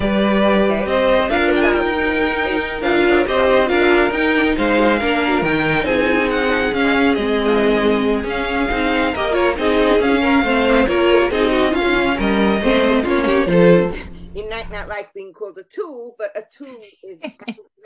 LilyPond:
<<
  \new Staff \with { instrumentName = "violin" } { \time 4/4 \tempo 4 = 138 d''2 dis''4 f''8 g''16 gis''16 | g''2~ g''8 f''4 dis''8~ | dis''8 f''4 g''4 f''4.~ | f''8 g''4 gis''4 fis''4 f''8~ |
f''8 dis''2~ dis''8 f''4~ | f''4 dis''8 cis''8 dis''4 f''4~ | f''4 cis''4 dis''4 f''4 | dis''2 cis''4 c''4 | }
  \new Staff \with { instrumentName = "violin" } { \time 4/4 b'2 c''4 ais'4~ | ais'2.~ ais'8 c''8~ | c''8 ais'2 c''4 ais'8~ | ais'4. gis'2~ gis'8~ |
gis'1~ | gis'4 ais'4 gis'4. ais'8 | c''4 ais'4 gis'8 fis'8 f'4 | ais'4 c''4 f'8 g'8 a'4 | }
  \new Staff \with { instrumentName = "viola" } { \time 4/4 g'2. f'4~ | f'8 dis'2 f'4 g'8~ | g'8 f'4 dis'8 d'16 dis'4~ dis'16 d'8~ | d'8 dis'2. cis'8~ |
cis'8 c'2~ c'8 cis'4 | dis'4 g'8 f'8 dis'4 cis'4 | c'4 f'4 dis'4 cis'4~ | cis'4 c'4 cis'4 f'4 | }
  \new Staff \with { instrumentName = "cello" } { \time 4/4 g2 c'4 d'4 | dis'2~ dis'8 d'4 c'8~ | c'8 d'4 dis'4 gis4 ais8~ | ais8 dis4 c'2 cis'8~ |
cis'8 gis2~ gis8 cis'4 | c'4 ais4 c'4 cis'4 | a4 ais4 c'4 cis'4 | g4 a4 ais4 f4 | }
>>